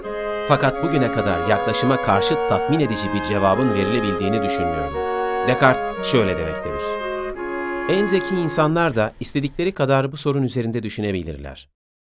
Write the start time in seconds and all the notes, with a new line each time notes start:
0.00 G#3 G#4 C5 D#5
0.71 C#4 C#5 F5
1.41 B3
2.11 A#3 A#4 F#5
2.80 G#3 D#4 C5 G#5
3.51 C4 G#4 D#5
4.20 C#4 C#5 F5
4.90 A#3 F#4 F#5
5.57 G#3 G#4 F5
5.92 F#3 A#4 D#5
6.62 G#3 G#4 C5
7.00 F#4
7.33 C#3 F4 G#4 C#5